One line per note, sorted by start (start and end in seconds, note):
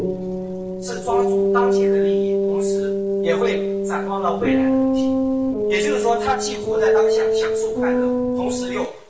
0.00 1.08 F#3
1.08 4.41 G3
4.44 5.53 C4
5.53 6.64 G#3
6.64 7.75 A3
7.75 8.85 B3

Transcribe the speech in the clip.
是抓住当前的利益，同时也会展望到未来的东西。也就是说，他既活在当下，享受快乐，同时又